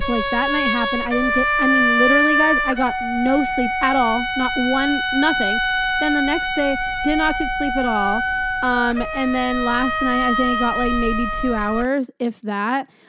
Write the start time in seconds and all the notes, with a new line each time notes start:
0.00 C#5
1.10 D5
2.75 F#5
8.95 D#5